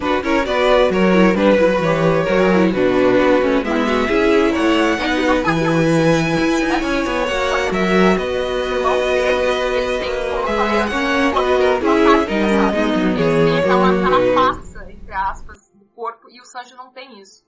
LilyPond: <<
  \new Staff \with { instrumentName = "violin" } { \time 4/4 \tempo 4 = 132 b'8 cis''8 d''4 cis''4 b'4 | cis''2 b'2 | e''2 fis''2 | gis''1 |
fis''4 e''4 dis''2~ | dis''2. e''4 | fis''4 dis''4 e''4 dis''4~ | dis''4 cis''2 b'4 | }
  \new Staff \with { instrumentName = "violin" } { \time 4/4 fis'8 ais'8 b'4 ais'4 b'4~ | b'4 ais'4 fis'2 | e'8 fis'8 gis'4 cis''4 b'4~ | b'2. cis''4~ |
cis''4 ais'4 b'2~ | b'1 | cis''4 b'8 ais'8 gis'4 ais'4 | dis'4 gis'4 fis'2 | }
  \new Staff \with { instrumentName = "viola" } { \time 4/4 d'8 e'8 fis'4. e'8 d'8 e'16 fis'16 | g'4 fis'8 e'8 d'4. cis'8 | b4 e'2 dis'4 | e'1 |
fis'1~ | fis'2. gis'4 | cis'4 fis'4 e'4 dis'8 cis'8 | b2 ais4 dis'4 | }
  \new Staff \with { instrumentName = "cello" } { \time 4/4 d'8 cis'8 b4 fis4 g8 fis8 | e4 fis4 b,4 b8 a8 | gis4 cis'4 a4 b4 | e2 e'8 dis'8 cis'8 b8 |
ais4 fis4 b2~ | b2 ais4 gis4 | ais4 b4 cis'4 g4 | gis8 fis8 e4 fis4 b,4 | }
>>